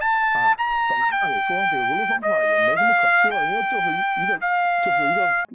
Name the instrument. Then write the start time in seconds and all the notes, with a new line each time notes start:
trumpet
0.00 A5
0.58 A#5
1.11 G5
2.21 D#5
2.75 F5
3.30 G5
4.41 F5